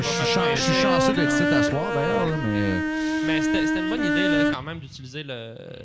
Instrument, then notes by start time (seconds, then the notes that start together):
cello
0.00 A#3
0.58 C4
1.14 D4
1.71 A#3
2.28 D#4
3.97 D4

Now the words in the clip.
Je suis, chan- hein. chanceux d'être ici à soir, d'ailleurs, là, mais. euh, Mais c'était une bonne idée, là, quand même, d'utiliser le,